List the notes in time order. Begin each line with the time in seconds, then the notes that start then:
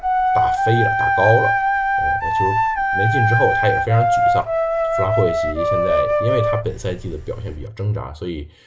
0.00 F#5
0.56 G5
2.20 A5
2.75 G5
3.87 F5
4.45 E5
5.54 D5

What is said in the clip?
打飞了，打高了，呃，就是没进之后，他也是非常沮丧。弗拉霍维奇现在，因为他本赛季的表现比较挣扎，所以